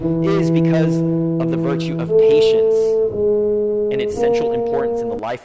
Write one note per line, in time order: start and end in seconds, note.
0.00 2.06 E3
2.06 3.10 A3
3.11 4.14 G#3
4.16 5.19 A#3